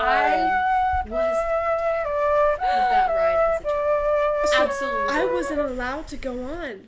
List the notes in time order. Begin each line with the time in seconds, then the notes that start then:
0.00 F#5
1.10 E5
2.04 D5
2.58 F#5
3.07 E5
3.63 D5
4.66 C#5
5.17 B4
5.40 C#5
5.54 D5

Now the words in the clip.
I was terrified of that ride as a child. So, Absolutely. I wasn't allowed to go on.